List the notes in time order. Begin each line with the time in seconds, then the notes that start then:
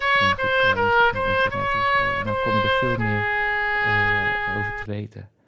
0.00 C#5
0.38 C5
0.75 A#4
1.14 C5
1.50 C#5
2.25 C5
2.99 G#4